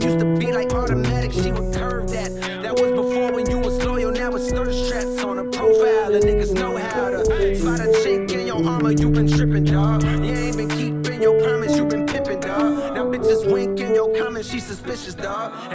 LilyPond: \new Staff \with { instrumentName = "tuba" } { \time 4/4 \tempo 4 = 134 e4 b4 b,4 fis4~ | fis2 b2~ | b1~ | b8 a4 gis4 fis4 b8 |
a8 g8 e8 a8 g8 fis8 e8 d8~ | d1~ | d4 a4 d'4 cis'4 | d'8 cis'8 b8 a8 g4 a4 | }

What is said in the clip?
Used to be like automatic, she would curve that. That was before when you was loyal, now it's thirst traps on a profile. And niggas know how to spot a chink in your armor, you been tripping, dog. You ain't been keeping your promise, you been pimping, dog. Now bitches winking your comments, she suspicious, dog.